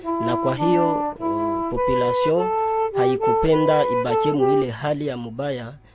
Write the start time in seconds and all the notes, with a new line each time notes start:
0.00 E4
0.55 D4
1.17 E4
1.74 B4
2.34 A4
2.91 G4
3.17 A4
3.50 B4
4.06 A4
4.35 G4